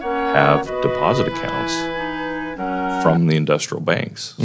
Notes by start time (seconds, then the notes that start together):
0.00 A#3 C#4 C#5 F#5
0.63 B3 F#4 B4 D#5
1.28 E3 E4 G#5
1.96 D#4
2.54 F#3 C#4 A#4 F#5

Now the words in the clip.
have deposit accounts from the industrial banks, mm-hmm.